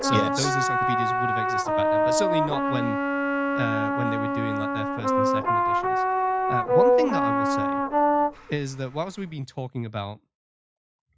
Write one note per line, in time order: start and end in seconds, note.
0.00 0.42 C#4
0.42 1.66 F#4
1.66 2.49 D#4
2.52 5.01 C#4
5.01 5.43 C4
5.45 5.83 F4
5.83 6.66 F#4
6.66 7.08 B3
7.10 7.90 C#4
7.90 8.32 D4